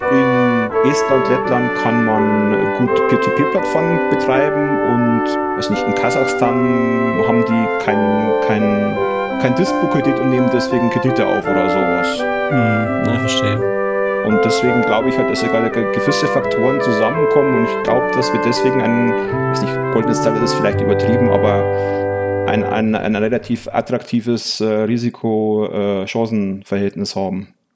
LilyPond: <<
  \new Staff \with { instrumentName = "trumpet" } { \time 4/4 \tempo 4 = 84 d''4 cis''4 d''4 b'4 | c''4 b'4 a'2 | f''4 e''4. f''8 g''4~ | g''2. a''8 g''8 |
f''4 g''8 f''8 e''4 d''4 | f''4 e''4 d''4 e''8 d''8 | c''4 d''8 c''8 b'4 a'8 b'16 c''16 | a'4 g'2. | }
  \new Staff \with { instrumentName = "horn" } { \time 4/4 b'4 a'2~ a'8 g'8~ | g'8 fis'8 g'2 fis'4 | g'2 a'4 b'8 c''8 | d''8 b'8 c''2. |
d''2~ d''8 c''8 b'4 | a'4 g'8 a'8 b'2 | a'2 g'2 | fis'4 d'2. | }
  \new Staff \with { instrumentName = "trombone" } { \time 4/4 fis'4 e'4 d'2 | c'4 d'2.~ | d'4 c'2 d'4 | g'8 f'8 e'8 f'8 g'8 e'8 f'8 g'8 |
a'4 g'2. | c'8 d'8 e'8 fis'8 g'8 f'8 e'4~ | e'4 d'2 e'4 | d'8 c'8 b2. | }
  \new Staff \with { instrumentName = "tuba" } { \time 4/4 b4 a8 g8 fis4 g4 | a4 b8 c'8 d'2 | b4 c'4 a4 g8 a8 | b8 g8 c'8 d'8 e'8 c'8 f'8 e'8 |
d'8 c'8 b4 c'4 g4 | a8 b8 c'4 g4 gis4 | a8 g8 fis4 g4 c4 | d4 g,2. | }
>>